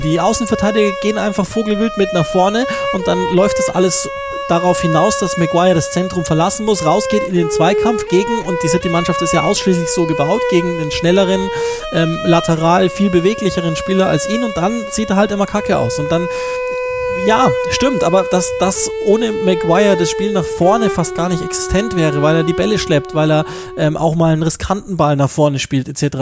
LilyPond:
\new Staff \with { instrumentName = "violin" } { \time 4/4 \tempo 4 = 80 cis''2 dis''4. cis''8 | ais'8 c''8 cis''2.~ | cis''4 c''8. gis'4 ais'8 b'8 cis''16~ | cis''8. b'2 ais'4 dis''16~ |
dis''8. cis''2.~ cis''16~ | cis''8. b'2.~ b'16~ | b'4 a'2~ a'8 g'8 | fis'1 | }